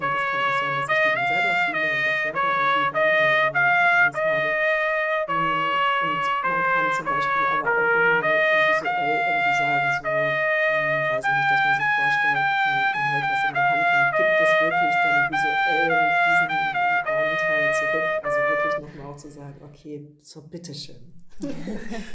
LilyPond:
\new Staff \with { instrumentName = "trumpet" } { \time 4/4 \tempo 4 = 102 cis''4. dis''8 f''4 dis''4 | cis''4 dis''4 f''4 dis''4~ | dis''4 cis''2 c''4 | cis''4 ais'4 dis''4 f''4~ |
f''4 dis''2 g''4 | gis''4 g''4 gis''8 g''8 f''4 | dis''4 f''4 g''4 f''4 | g''8 f''8 dis''2 d''4 | }